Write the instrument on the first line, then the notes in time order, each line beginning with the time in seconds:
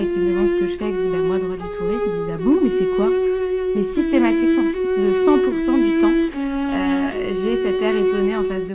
viola
0.00 F4
0.79 F#4
1.59 G#4
2.38 F#4
3.95 E4
4.73 F#4
5.51 E4
6.33 C#4
7.11 F#4